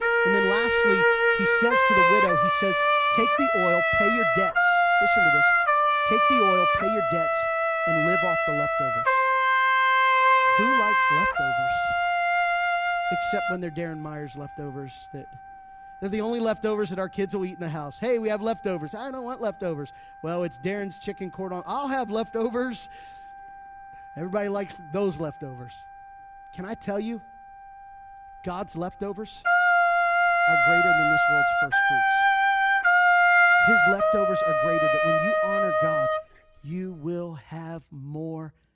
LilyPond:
\new Staff \with { instrumentName = "trumpet" } { \time 4/4 \tempo 4 = 53 ais'4. c''8 d''4 e''4 | f''4 d''4 e''2 | c''2 f''2 | g''1~ |
g''1~ | g''1~ | g''2 f''2 | g''4 f''4 dis''2 | }